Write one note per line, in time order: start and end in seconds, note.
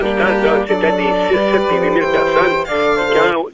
0.00 0.68 G3
0.00 0.67 A#3
0.00 0.67 D4
0.00 0.66 G4
0.66 1.33 F#3
0.66 1.34 D4
0.66 1.32 A4
0.66 1.99 D5
1.32 1.66 G3
1.32 2.68 G4
1.32 1.99 B4
1.68 2.00 F3
1.99 2.67 E3
1.99 2.66 C5
1.99 2.64 G5
2.64 3.32 D3
2.64 3.32 A4
2.64 2.96 D5
2.64 3.31 F5
2.96 3.30 C5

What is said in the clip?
le stade, là. C'était des 6, 7 et 8 000 personnes. Puis quand,